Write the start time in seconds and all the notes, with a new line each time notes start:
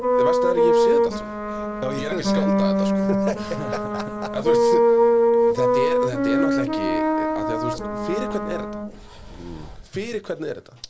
0.00 B3
0.54 A#3
1.09 G#3
2.23 G3
3.33 G#3
4.43 A#3
5.54 B3
6.12 C#4
6.66 D#4
7.78 G#3